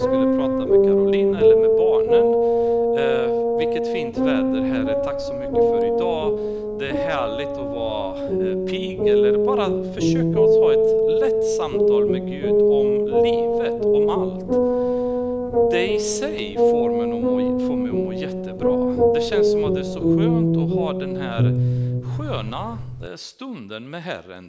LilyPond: \new Staff \with { instrumentName = "tuba" } { \time 4/4 \tempo 4 = 87 c'4 g4 a4 ais4~ | ais2 c'4 cis'4 | ais4 gis4 cis'2 | fis4 gis4 fis8 e8 a4~ |
a4 gis8 fis8 gis4 ais4 | gis8 fis8 b4. ais8 gis4 | ais4 b4 fis4 b8 ais8 | gis8 fis8 e4 fis4 b,4 | }